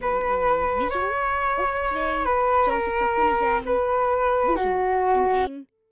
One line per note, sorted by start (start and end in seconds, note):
0.01 0.90 B4
0.90 2.25 C#5
2.25 2.69 B4
2.69 3.60 A#4
3.65 4.55 B4
4.55 5.46 F#4